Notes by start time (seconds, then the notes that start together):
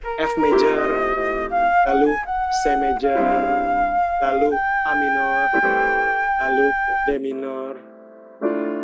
0.03 A#4
0.74 D#5
1.50 F5
1.85 F#5
2.05 G#5
2.25 F#5
3.02 F5
4.50 G5